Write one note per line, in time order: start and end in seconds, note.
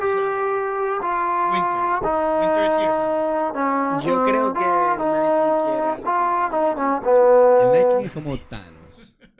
0.00 1.00 G4
1.02 2.02 F4
2.04 3.54 D#4
3.54 4.04 C#4
4.04 4.54 C4
4.54 4.98 F4
4.98 5.98 D#4
6.05 6.51 F4
6.51 6.76 D#4
6.76 7.01 C#4
7.04 8.04 B3